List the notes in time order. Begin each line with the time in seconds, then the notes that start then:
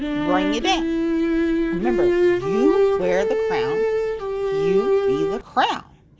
0.00 D4
0.61 E4
1.81 F4
2.41 G4
3.02 A4
4.19 G4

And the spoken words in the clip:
bring you down. Remember, you wear the crown, you be the crown.